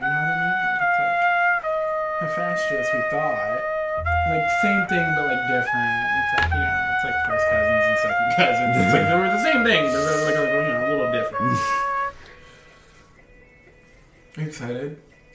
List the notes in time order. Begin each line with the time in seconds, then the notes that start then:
0.00 F#5
0.80 F5
1.63 D#5
4.04 F5
4.87 F#5
5.65 G#5
6.50 F#5
7.29 D#5
8.08 F5
9.73 D#5
11.32 C#5